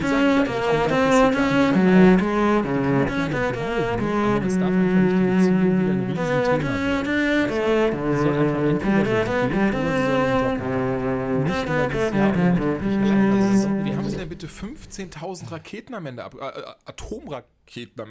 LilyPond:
\new Staff \with { instrumentName = "cello" } { \time 4/4 \tempo 4 = 136 cis'4 ais4 c'4 cis'4 | fis4 gis4 cis4 cis'8 b8 | ais4 gis4 fis2~ | fis2 b4 cis'4 |
d'4 a4 d2 | g8 a8 b8 g8 c'2 | c2 c'8 b8 a8 g8 | f8 d8 g2. | }